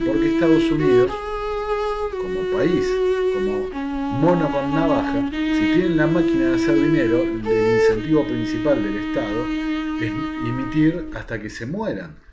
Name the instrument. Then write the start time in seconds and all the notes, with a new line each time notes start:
viola
0.00 E4
0.79 F#4
1.08 G#4
2.11 F#4
3.72 C#4
5.31 D#4
5.81 E4
7.45 A4
7.95 D#4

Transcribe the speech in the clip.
Porque Estados Unidos, como país, como mono con navaja, si tienen la máquina de hacer dinero, el incentivo principal del Estado es emitir hasta que se mueran.